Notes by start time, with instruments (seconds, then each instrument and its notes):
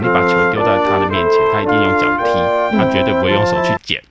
0.00 tuba F3, trombone C4, horn A4, trumpet F5
0.54 tuba A#3, trombone D4, horn F4, trumpet D5
0.84 horn G4
1.08 tuba A3, trombone E4, horn A4, trumpet C5
1.63 tuba D4, trombone F4, trumpet F5
2.18 tuba A#3, horn D5, trumpet G5
2.71 tuba C4, trombone E4, horn C5
3.26 tuba F3, trombone F4, trumpet A5
3.54 trombone E4